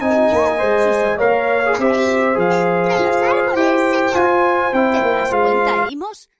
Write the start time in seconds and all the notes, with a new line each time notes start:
0.00 C4 D#4 D#5 G#5
0.31 A#3
0.58 G#3 C5
1.17 A#3 A#4 C#5 F5
1.65 G#4
1.78 C4 G4 C5 E5
2.34 F3 G#4 F5
2.98 F4
3.53 E4 G4 G5
4.12 F4 G#5
4.72 C4 E4 G5
5.02 A#3
5.30 G#3 F4 F5